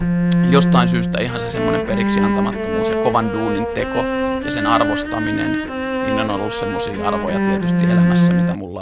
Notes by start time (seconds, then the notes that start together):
0.00 F3
1.27 A#3
1.53 A3
1.89 G3
2.53 A3
3.14 A#3
3.80 C4
4.42 D4
5.05 D#4
5.68 C4
6.30 A#3
6.96 G#3
7.29 G3
7.60 F3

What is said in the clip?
jostain syystä ihan se semmoinen periksi antamattomuus ja kovan duunin teko ja sen arvostaminen, niin on ollut semmoisia arvoja tietysti elämässä, mitä mulla